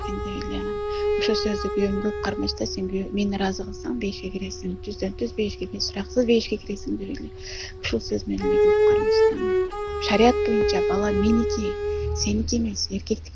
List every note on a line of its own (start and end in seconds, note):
0.00 2.57 G#4
2.57 8.38 F#4
8.40 9.01 G#4
9.01 9.33 A4
9.35 9.68 F#4
9.70 12.28 G#4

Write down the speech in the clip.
экен деп эле анан ошол сөздү күйөөм көп кармачу да сен мени ыраазы кылсаң бейишке киресиң түздөн түз бейишке сураксыз бейишке киресиң деп эле ушул сөз менен эле көп кармачу да шарият боюнча бала меники сеники эмес эркектики